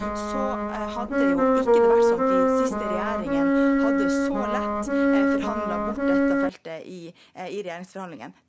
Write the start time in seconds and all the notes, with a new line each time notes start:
0.00 G#3
1.09 C#4
1.37 C4
1.65 A#3
2.16 C4
2.70 G#3
3.24 C#4
4.33 G#3
4.85 C#4
5.41 G#3
5.95 C#4